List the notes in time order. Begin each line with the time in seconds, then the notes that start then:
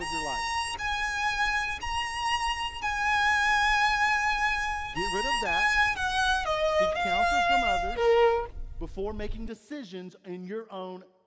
0.00 A#5
0.78 G#5
1.81 A#5
2.81 G#5
4.95 A#5
5.45 G#5
5.95 F#5
6.45 D#5
6.94 F5
7.95 A#4